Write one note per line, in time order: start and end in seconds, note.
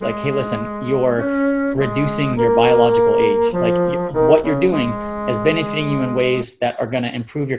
0.01 1.17 G#3
1.17 1.75 C#4
1.79 2.36 G#3
2.36 3.51 A#3
3.51 4.10 F3
4.13 4.42 D#3
4.43 4.71 C#3
4.71 6.44 G#3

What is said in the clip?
Like hey listen you're reducing your biological age. Like what you're doing is benefiting you in ways that are going to improve your